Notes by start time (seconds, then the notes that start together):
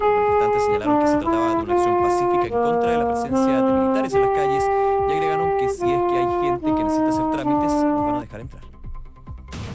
0.00 G#4
0.82 D4
1.22 E4
1.64 F4
2.47 A#3
3.28 C4
4.09 G4
5.75 F4
6.59 D#4
7.40 D4